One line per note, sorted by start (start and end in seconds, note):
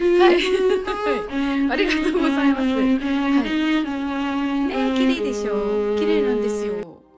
0.00 0.41 F4
0.41 0.84 F#4
0.85 1.28 G#4
1.29 1.72 C#4
1.73 2.15 D#4
2.17 2.55 C#4
2.55 2.97 C4
3.00 3.43 C#4
3.43 3.84 D#4
3.84 4.70 C#4
4.72 5.15 C4
5.15 6.83 G#3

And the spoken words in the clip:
はい。はい。ありがとうございます。はい。ねえ、綺麗でしょ綺麗なんですよ。